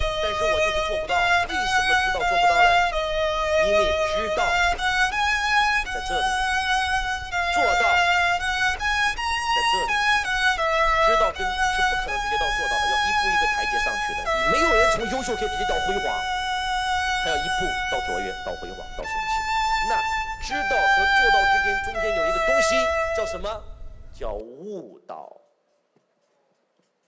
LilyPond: \new Staff \with { instrumentName = "violin" } { \time 4/4 \tempo 4 = 82 dis''4. f''8 fis''4 f''4 | dis''2 f''8 fis''8 gis''4 | fis''2 f''4. fis''8 | gis''8 ais''4 gis''8 fis''8 e''4 fis''8~ |
fis''8 gis''2. e''8~ | e''8 fis''2.~ fis''8~ | fis''2 a''2 | g''2 e''2 | }